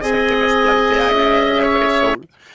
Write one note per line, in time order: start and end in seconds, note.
0.00 1.09 C4
0.00 2.15 G#4
0.00 1.62 D#5
0.00 1.08 G#5
1.08 2.15 C#4
1.08 2.15 E5
1.62 2.15 C#5